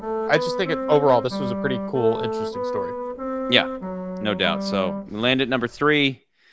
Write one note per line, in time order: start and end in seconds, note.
0.00 0.31 A3
0.31 0.62 B3
0.63 1.26 C4
1.29 1.92 G3
1.92 2.51 A3
2.51 3.14 B3
3.17 3.80 C4
3.80 4.41 F#3
4.41 5.04 G3